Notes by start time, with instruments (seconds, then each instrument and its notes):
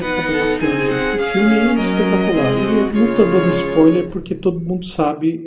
0.00 cello B3, viola D#4, violin B4 F#5
0.32 violin A4
0.60 cello C4, violin G#4 G#5
0.90 violin F#5
1.16 viola C#4, cello C#4, violin F5
1.75 cello F#3, violin A#4 D#5
2.31 cello G#3, viola C4, violin G#4
2.66 violin F#4
2.91 cello C#3, viola G#3, violin F4 C#5